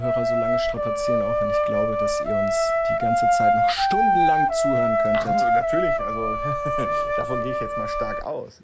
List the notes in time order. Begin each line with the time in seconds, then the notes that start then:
0.00 E5
0.75 D5
2.24 E5
2.98 F5
3.76 G5
4.49 E5
5.25 F5
5.61 E5
5.98 D5